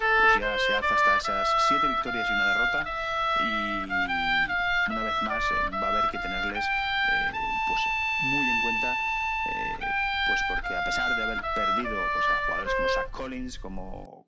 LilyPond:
\new Staff \with { instrumentName = "oboe" } { \time 4/4 \tempo 4 = 147 a'4 c''4 d''4 e''4~ | e''4 f''2 e''4~ | e''4. f''8 g''4 f''4 | e''4 d''4 e''4 f''4 |
g''2 a''2~ | a''1 | g''2 f''2 | e''4 d''2 c''4 | }